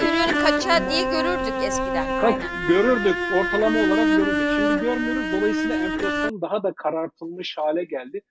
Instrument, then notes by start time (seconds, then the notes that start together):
cello
0.00 E4
0.32 D4
0.60 C4
2.42 F4
3.62 D#4
4.20 D4
4.78 D#4
6.02 D4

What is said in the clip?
ürün kaça diye görürdük eskiden. Kaç, Aynen. Görürdük ortalama olarak görürdük. Şimdi görmüyoruz dolayısıyla enflasyon daha da karartılmış hale geldi.